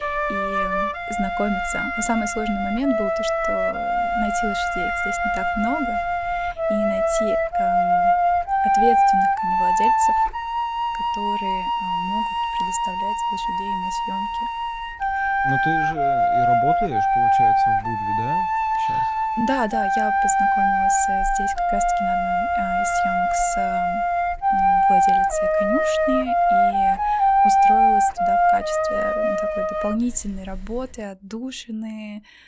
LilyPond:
\new Staff \with { instrumentName = "flute" } { \time 4/4 \tempo 4 = 64 d''4 f''2 e''4 | f''2. e''4 | f''4 g''4 a''4 ais''4~ | ais''1 |
g''4 f''4 g''4 a''4~ | a''4 g''2 f''4~ | f''2 g''4 dis''4 | f''8 g''16 gis''16 g''4 f''8 dis''4. | }